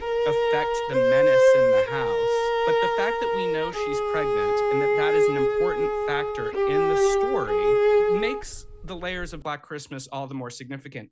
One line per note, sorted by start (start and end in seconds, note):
0.00 0.92 A#4
0.92 1.85 C5
1.85 3.72 A#4
3.72 6.53 G#4
6.54 7.47 G4
7.47 8.40 G#4